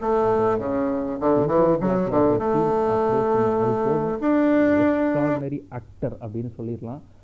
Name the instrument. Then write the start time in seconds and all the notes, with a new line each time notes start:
bassoon
0.00 A3
0.58 C#3
1.19 D3
1.47 E3
1.80 F#3
2.10 D3
2.38 A3
4.21 D4